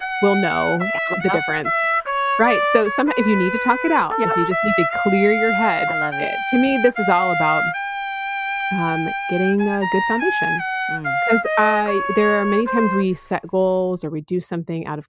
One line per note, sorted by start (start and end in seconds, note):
0.00 0.79 F#5
0.79 1.20 E5
1.20 1.61 F#5
1.63 2.04 E5
2.05 2.42 C#5
2.42 2.83 D5
2.84 3.05 C#5
3.06 4.08 B4
4.10 4.50 A4
4.50 4.90 E5
4.90 6.11 F5
6.11 6.92 G5
6.95 7.73 F5
7.73 9.57 G5
9.58 9.78 G#5
9.81 10.19 A#5
10.19 10.59 G#5
10.59 11.00 F#5
11.03 11.44 F5
11.44 11.85 D#5
11.86 12.65 C#5
12.65 13.06 C5